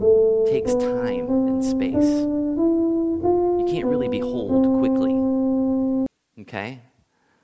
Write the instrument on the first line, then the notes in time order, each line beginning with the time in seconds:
tuba
0.00 A3
0.65 B3
1.27 C4
1.93 D4
2.56 E4
3.23 F4
3.82 B3
4.48 C4